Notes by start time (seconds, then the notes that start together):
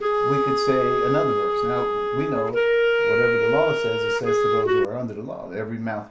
0.00 G#4
2.53 A#4
4.23 G#4
4.65 F#4